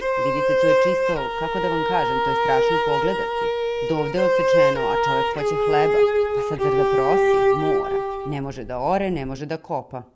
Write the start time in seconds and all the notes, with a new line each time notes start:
0.00 C5
1.16 A#4
4.16 C5
4.75 A#4
5.38 G#4
6.58 G4